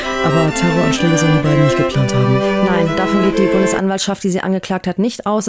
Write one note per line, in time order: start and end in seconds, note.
0.00 0.47 C4
0.00 0.52 G4
0.00 0.49 E5
0.00 0.28 B5
0.29 0.47 A#5
0.47 0.96 A3
0.47 0.99 C4
0.47 0.74 F5
0.47 0.94 A5
0.75 0.96 E5
0.95 1.43 B3
0.95 1.44 D4
0.95 1.43 D5
0.95 1.43 G5
1.44 1.93 C4
1.44 1.67 E4
1.44 1.91 C5
1.44 1.91 E5
1.67 1.89 F4
1.89 2.88 G3
1.89 2.84 G4
1.89 3.33 B4
1.89 2.85 D5
2.85 3.34 G#3
2.85 3.79 E4
2.85 3.32 E5
3.32 3.79 A3
3.32 3.79 A4
3.32 3.79 C5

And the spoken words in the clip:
Aber Terroranschläge sollen die beiden nicht geplant haben. Nein, davon geht die Bundesanwaltschaft, die sie angeklagt hat, nicht aus.